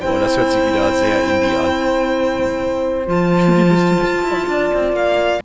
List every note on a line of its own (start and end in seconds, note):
0.00 3.07 C4
0.00 3.06 E4
0.00 4.45 C5
0.00 3.05 G5
3.06 4.01 F3
3.06 5.40 F4
3.06 4.94 A5
4.02 4.23 F4
4.23 4.46 E4
4.47 4.70 D4
4.47 5.41 D5
4.73 4.92 C4
4.92 5.39 A#3
4.92 5.41 F5